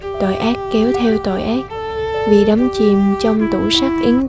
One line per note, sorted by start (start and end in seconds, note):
0.01 1.69 G4
1.69 2.54 A4
2.58 3.39 G4
3.39 4.22 E4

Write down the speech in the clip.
tội ác kéo theo tội ác. Vì đắm chìm trong tủ sắc yến